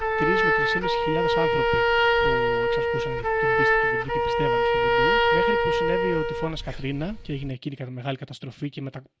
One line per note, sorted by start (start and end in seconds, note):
0.00 0.81 A4
0.81 3.23 A#4
3.23 4.04 A4
4.08 6.51 A#4